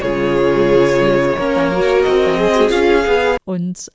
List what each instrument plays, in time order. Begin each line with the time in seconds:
0.00 cello C#3, viola F4, violin G#4 C#5
1.37 cello A#3, viola C#4, violin A#4
1.72 viola F#4
2.02 cello C4, violin D#5
2.37 viola G#4, violin G#4
2.54 viola F#4
2.68 cello C#4, viola F4, violin F5
3.06 cello B3, viola G#4